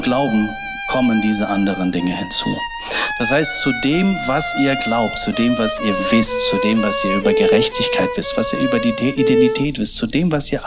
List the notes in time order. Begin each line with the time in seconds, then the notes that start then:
0.00 G5
1.98 A#5
2.90 G#5
3.39 F#5
3.91 F5
5.32 D#5
5.77 C#5
6.26 B4
6.75 C#5
7.22 A4
7.71 B4
8.22 C#5
9.16 A4